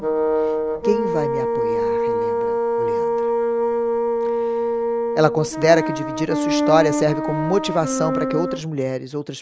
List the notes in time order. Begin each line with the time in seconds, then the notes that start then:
0.00 D#3
0.81 A#3
5.50 D#4
6.27 D4
7.05 D#4
7.81 C4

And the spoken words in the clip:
Quem vai me apoiar? relembra Oleandra. Ela considera que dividir a sua história serve como motivação para que outras mulheres, outras